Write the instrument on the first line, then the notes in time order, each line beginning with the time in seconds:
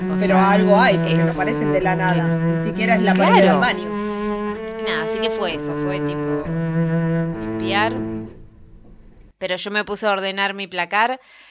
cello
0.00 F#3
0.88 E3
1.34 D3
1.81 E3
2.73 F#3
3.64 G#3
4.56 A3
5.52 D3
6.45 E3
7.33 A2